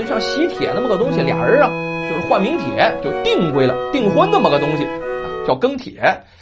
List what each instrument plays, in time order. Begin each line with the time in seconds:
0.00 double bass A#3, saxophone F#4, horn C#5, oboe F#5
0.53 double bass B3, horn B4, oboe D#5
1.01 double bass E3, saxophone E4, oboe G#5
2.01 double bass E4
2.27 double bass D#4
2.51 double bass C#4, horn C#5
2.79 double bass B3
3.02 double bass A#3, saxophone F#4, oboe F#5
3.28 oboe E5
3.49 double bass B3, horn B4, oboe D#5
4.00 double bass E3, saxophone E4, oboe G#5
4.52 double bass E4
5.00 double bass B3, saxophone F#4, oboe D#5
5.28 horn A4